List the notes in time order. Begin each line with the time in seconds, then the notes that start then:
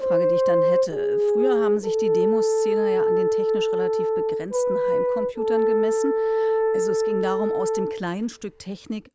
0.00 C5
0.91 G#4
1.83 A4
4.50 B4
5.35 A4